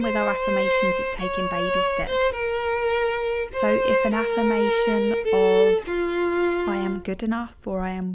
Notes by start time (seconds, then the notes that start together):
0.00 C5
1.19 C#5
2.07 C5
2.32 A#4
3.52 C5
4.11 A#4
5.24 A4
5.86 F4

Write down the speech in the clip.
with our affirmations, it's taking baby steps. So, if an affirmation of I am good enough or I am